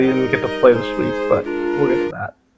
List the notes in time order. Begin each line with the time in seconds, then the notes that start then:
0.00 G3 D#4 A#4 D#5
0.71 G#3 G#4 C5
1.42 D4 F4 A#4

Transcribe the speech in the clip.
He didn't get to play this week, but we'll get to that.